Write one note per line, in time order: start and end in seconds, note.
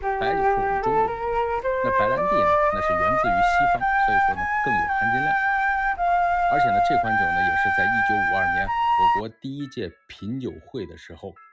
0.02 0.82 G4
0.82 1.07 A4
1.07 1.61 A#4
1.63 2.16 C5
2.16 2.70 D5
2.70 3.23 D#5
3.23 3.77 F5
3.80 4.34 G5
4.35 4.88 G#5
4.88 5.96 G5
5.97 7.03 F5
7.03 8.65 G5
8.66 9.20 A#5